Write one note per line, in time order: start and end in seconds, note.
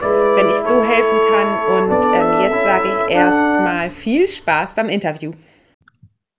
0.00 0.62 G#3
0.00 1.86 E4
0.00 0.62 B4
0.00 0.63 D5
0.62 1.87 A3
0.62 3.75 A4
0.62 1.89 C#5
1.86 2.51 B3
1.86 2.49 D4
1.86 2.19 D5
2.19 3.13 E5
2.51 3.13 C#4
2.51 3.12 E4
3.12 3.74 D4
3.12 3.75 D4
3.12 3.77 F#5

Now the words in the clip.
wenn ich so helfen kann. Und ähm, jetzt sage ich erstmal viel Spaß beim Interview.